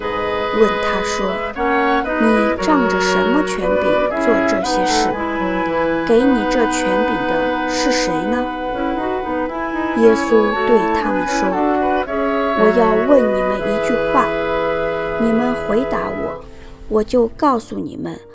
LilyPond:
<<
  \new Staff \with { instrumentName = "flute" } { \time 4/4 \tempo 4 = 117 dis''2~ dis''8 e''8 fis''4 | dis''4 cis''2 d''4 | e''4 fis''4 gis''2 | fis''1~ |
fis''2~ fis''8 gis''4.~ | gis''8 a''4 gis''4 fis''4 e''8~ | e''4. dis''4 e''4.~ | e''1 | }
  \new Staff \with { instrumentName = "oboe" } { \time 4/4 b'2. cis''4 | b'4 ais'2 b'4 | gis'4 b'2.~ | b'1~ |
b'2.~ b'8 cis''8~ | cis''4. b'4 a'8 b'8 cis''8~ | cis''4. b'2~ b'8~ | b'1 | }
  \new Staff \with { instrumentName = "clarinet" } { \time 4/4 gis'2. cis'4 | dis'8 e'8 fis'2. | e'4 dis'4 e'2 | dis'1~ |
dis'4 e'8 fis'8 dis'8 e'4.~ | e'8 fis'8 e'8 d'8 e'8 fis'4 gis'8~ | gis'8 fis'2 gis'4.~ | gis'1 | }
  \new Staff \with { instrumentName = "bassoon" } { \time 4/4 gis,4 gis2 ais4 | b4 fis2 b4 | cis'4 b8 a8 gis8 fis8 e4 | b1~ |
b4 cis'8 dis'8 b8 e'8 dis'8 cis'8 | b8 a4 b8 cis'8 d'4 cis'8~ | cis'8 fis4 b4 e4.~ | e1 | }
>>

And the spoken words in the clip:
问他说：“你仗着什么权柄做这些事？给你这权柄的是谁呢？”耶稣对他们说：“我要问你们一句话，你们回答我，我就告诉你们，